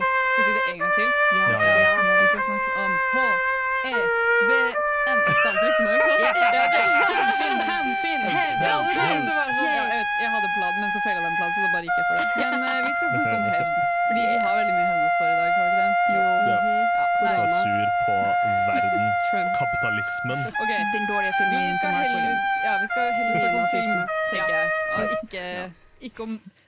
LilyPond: \new Staff \with { instrumentName = "trumpet" } { \time 4/4 \tempo 4 = 76 c''4 d''4 dis''8 d''8 c''4~ | c''4 ais'4 d''4 dis''4 | f''4 g''2. | gis''2. f''4~ |
f''1~ | f''1~ | f''2 gis''4 g''4~ | g''4 f''4. dis''4. | }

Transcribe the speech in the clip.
om. Skal jeg si det en gang til? Ja. Ja, gjør det. Gjør det. Vi skal snakke om H-E-V-N. Jeg ekstra avtrykk nå, ikke sant? Ja. Ja, det var- det sånn, ja, jeg, vet, jeg hadde en plan, men så feila den planen, så da bare gikk jeg for det. Men uh, vi skal snakke om hevn. Fordi vi har veldig mye hevn oss for i dag, har vi ikke det? Jo. Ja. Ja, Jeg er sur på verden. Kapitalismen. Okay. Den dårlige filmen Vi til skal Mark heller, Williams. ja, vi skal heller snakke om film, tenker Ja. jeg. Og ikke, ikke om